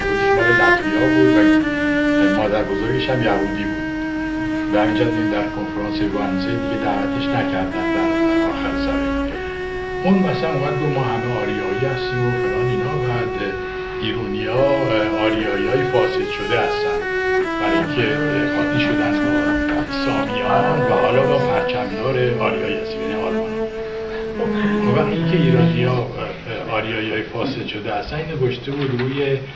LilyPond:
\new Staff \with { instrumentName = "cello" } { \time 4/4 \tempo 4 = 74 g'8 f'8 dis'4 d'4 dis'4~ | dis'2.~ dis'8 cis'8~ | cis'4. e'4 cis'4 fis'8~ | fis'1~ |
fis'2 e'4 fis'4 | gis'4 fis'8 e'8 d'2~ | d'8 cis'8 b2 a4~ | a2 gis4 e4 | }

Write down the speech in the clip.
خودش مال لطویا بود و مادر بزرگش هم یهودی بود. به همین این در کنفرانس وانزه دیگه دعوتش نکردن در آخر سر اون مثلا اومد گفت ما همه آریایی هستیم و فلان اینا و ایرونیا آریایی های فاسد شده هستن. برای اینکه خاطی شدن با سامیان و حالا با پرچمدار آریایی هستیم یعنی آلمان. و اینکه ایرانی آریایی های فاسد شده هستن اینو گشته بود روی